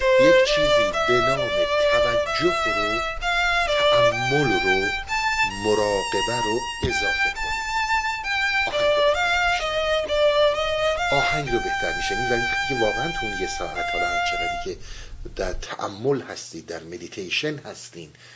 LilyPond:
\new Staff \with { instrumentName = "violin" } { \time 4/4 \tempo 4 = 131 c''4 d''4 e''4 d''4~ | d''4 e''2 f''4 | d''4 g''2 a''4 | ais''2. g''4 |
a''2 g''4 d''4 | f''4 dis''4 d''4 dis''4 | f''4 g''2.~ | g''2 f''2 | }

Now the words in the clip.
یک چیزی به نام توجه رو تعمل رو مراقبه رو اضافه کنید. آهنگ رو بهتر میشنوید. آهنگ رو بهتر میشنید ولی که واقعا تو اون یه ساعت حالا هر چقدری که در تعمل هستید در مدیتیشن هستین